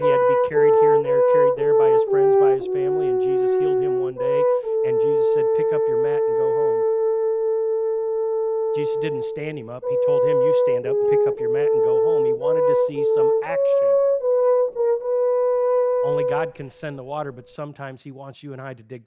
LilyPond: \new Staff \with { instrumentName = "horn" } { \time 4/4 \tempo 4 = 116 b'4 a'4 b'4 a'4 | g'4 fis'2. | b'4 a'2.~ | a'1~ |
a'2. b'4~ | b'4 gis'4 a'2 | b'4 a'4 cis''4. b'8~ | b'8 ais'8 b'2. | }